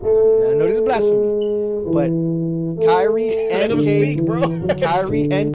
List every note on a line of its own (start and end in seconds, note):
0.02 0.93 A3
0.93 1.85 G#3
1.86 2.76 E3
2.76 3.68 A3
3.70 4.14 D3
4.14 4.60 E3
4.61 5.07 F#3
5.09 5.54 D3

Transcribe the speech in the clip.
I, mean, I know this is blasphemy, but Kyrie and K, speak, bro. Kyrie and